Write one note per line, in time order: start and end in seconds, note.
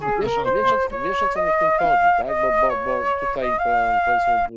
0.00 0.23 G#4
0.24 0.44 A#4
0.44 0.89 C5
0.91 1.35 C#5
1.35 1.78 D#5
1.78 2.23 F5
2.27 2.69 D#5
2.69 3.36 C#5
3.40 3.58 D#5
3.58 4.48 F5